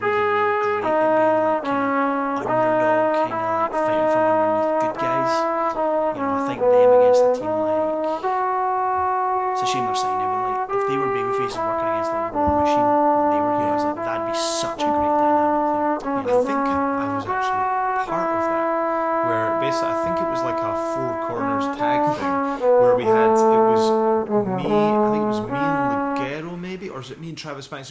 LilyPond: \new Staff \with { instrumentName = "trombone" } { \time 4/4 \tempo 4 = 73 gis'4 dis'4 cis'4 dis'4 | e'8 dis'4. e'4 dis'8 cis'8 | b4 dis'4 fis'2~ | fis'4 g'4 e'4 d'4~ |
d'4 e'4 d'4. cis'16 b16 | cis'4 fis'4 e'2~ | e'2 cis'8 d'8 cis'8 b8 | a4. gis16 fis16 gis4 cis'4 | }